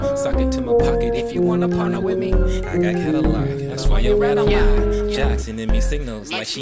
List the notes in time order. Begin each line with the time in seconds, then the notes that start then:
0.00 C#4
0.34 C4
0.66 A#3
1.34 F3
1.99 F#3
2.73 F3
3.03 D#3
3.36 C#3
4.02 G#3